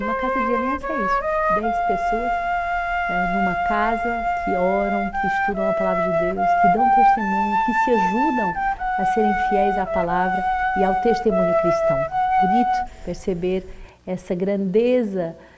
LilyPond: \new Staff \with { instrumentName = "flute" } { \time 4/4 \tempo 4 = 149 c''2 cis''4 dis''4 | f''1~ | f''1~ | f''8. g''4 e''2 f''16~ |
f''8. g''4 a''2~ a''16~ | a''4~ a''16 g''8 fis''2~ fis''16~ | fis''8 e''8 fis''2. | e''2 fis''2 | }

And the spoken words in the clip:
E uma casa de aliança é isso: 10 pessoas é, numa casa que oram, que estudam a palavra de Deus, que dão testemunho, que se ajudam a serem fiéis à palavra e ao testemunho cristão. Bonito perceber essa grandeza